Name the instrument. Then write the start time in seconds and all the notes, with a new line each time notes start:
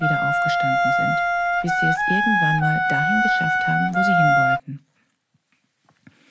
clarinet
0.00 F5
1.65 F#5
1.96 G#5
2.60 F#5
3.92 F5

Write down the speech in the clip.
wieder aufgestanden sind, bis sie es irgendwann mal dahin geschafft haben, wo sie hin wollten.